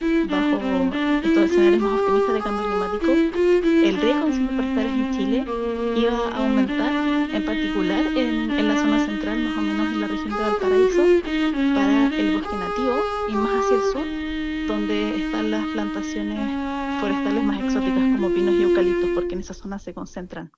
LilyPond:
\new Staff \with { instrumentName = "viola" } { \time 4/4 \tempo 4 = 99 e'8 d'8 c'8 d'8 e'8 f'8 g'4 | gis'4 e'8 f'8 e'8 d'8 c'4~ | c'4 ais4. c'8 d'4 | dis'2 d'4 dis'4~ |
dis'4 gis'8 fis'8 f'8 dis'8 cis'4 | dis'8 gis'4. g'4 dis'4~ | dis'2. cis'4~ | cis'4 c'4 f'2 | }